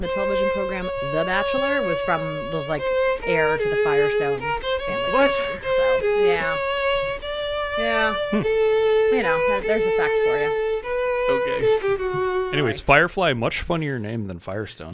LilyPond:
\new Staff \with { instrumentName = "violin" } { \time 4/4 \tempo 4 = 150 c''2 cis''2~ | cis''2. c''4 | ais'4 gis'2 ais'8 c''8 | cis''2 c''4 gis'4 |
cis''2 d''2~ | d''4 a'2 b'4 | a'2. b'4~ | b'4 a'8 g'8 fis'2 | }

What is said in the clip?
the television program The Bachelor was from was like heir to the Firestone family. What? fortune. So yeah, yeah. Hmm. You know, there, there's a fact for you. Okay. Anyways, Firefly, much funnier name than Firestone.